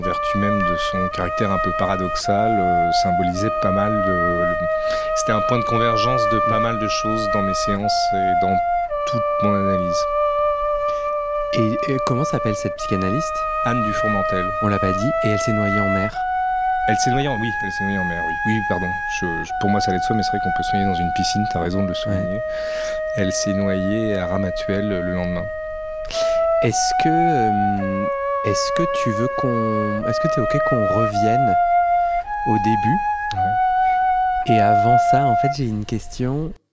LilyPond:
\new Staff \with { instrumentName = "flute" } { \time 4/4 \tempo 4 = 54 d''4 dis''4 f''4 dis''4~ | dis''4 d''4 dis''4 f''4 | d''2.~ d''8 dis''8~ | dis''4. e''4 fis''4 gis''8~ |
gis''4. fis''2 dis''8~ | dis''2.~ dis''8 e''8 | fis''4 cis''2 dis''4 | f''4 gis''4 fis''4 f''4 | }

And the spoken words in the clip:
vertu même de son caractère un peu paradoxal, symbolisait pas mal de. C'était un point de convergence de pas mal de choses dans mes séances et dans toute mon analyse. Et euh, comment s'appelle cette psychanalyste? Anne du Fourmentel. On l'a pas dit. Et elle s'est noyée en mer? Elle s'est noyée en, oui, elle s'est noyée en mer, oui. Oui, pardon. Je, je- pour moi, ça allait de soi, mais c'est vrai qu'on peut se noyer dans une piscine, t'as raison de le souligner. Elle s'est noyée à Ramatuelle le lendemain. Est-ce que, euh, est-ce que tu veux qu'on, est-ce que t'es ok qu'on revienne au début? Ouais. Et avant ça, en fait, j'ai une question.